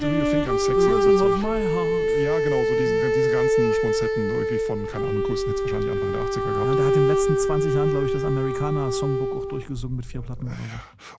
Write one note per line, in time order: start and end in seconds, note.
0.00 0.46 D4
0.46 1.40 G4
1.41 4.93 A4
4.93 9.62 G4